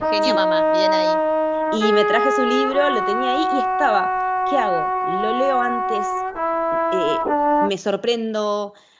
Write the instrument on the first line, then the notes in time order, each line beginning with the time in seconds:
trombone
0.00 D#4
1.80 G#4
2.73 F#4
6.35 E4
7.27 D4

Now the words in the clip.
Genia mamá, bien ahí. Y me traje su libro, lo tenía ahí y estaba. ¿Qué hago? Lo leo antes, eh, me sorprendo.